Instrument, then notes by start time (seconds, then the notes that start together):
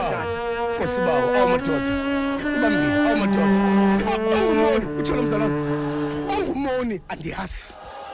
cello
0.00 A#3
0.84 B3
1.59 C#4
2.42 D4
3.19 G3
4.01 A3
4.83 D3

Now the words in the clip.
bawo tata. nkosi bawo awu madoda. Ibambile. Awu madoda. Uba- bangumoni utsho lo mzalwane bangumoni andiyazi.